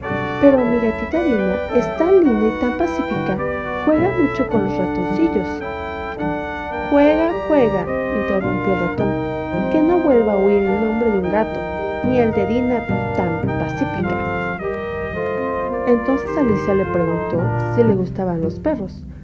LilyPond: <<
  \new Staff \with { instrumentName = "trumpet" } { \time 4/4 \tempo 4 = 107 d''4 e''4 fis''8 g''4. | fis''4 g''4 d''4 e''4 | fis''2 g''4 fis''4 | g''4 ais''4 dis''4 f''4 |
g''2 f''2 | g''2 f''2 | g''4 f''4 dis''2 | d''4 c''2 ais'4 | }
  \new Staff \with { instrumentName = "horn" } { \time 4/4 a'2 d''4 e''4 | b'2. a'4~ | a'1 | ais'8 c''8 d''4 c''4 ais'4~ |
ais'4 c''2 ais'4~ | ais'1~ | ais'4 a'4 ais'4 c''4~ | c''8 ais'4. a'4 f'4 | }
  \new Staff \with { instrumentName = "trombone" } { \time 4/4 fis'4 e'4 b'4 a'8 g'8 | fis'4 e'8 fis'8 g'8 fis'8 e'4 | d'2 e'4 d'4~ | d'4 g'2 f'4 |
dis'2. d'4 | dis'2. d'4 | dis'8 d'8 c'4 g'4 f'4~ | f'4 g'4 f'8 dis'8 d'4 | }
  \new Staff \with { instrumentName = "tuba" } { \time 4/4 d'4 cis'4 b4 cis'4 | dis'4 e'4 b4 cis'4 | d'2 cis'4 d'4 | ais8 a8 g4 c'4 d'4 |
dis'4 c'4 gis4 ais4 | dis8 f8 g8 dis8 ais2 | dis4 f4 g4 a4 | ais4 dis4 f4 ais,4 | }
>>